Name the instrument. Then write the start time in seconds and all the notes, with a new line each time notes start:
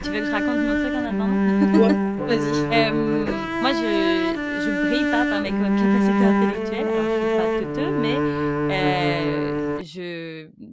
cello
0.02 D4
1.09 G3
2.18 D3
3.30 E4
4.34 D4
5.48 G3
6.54 A3
7.63 D3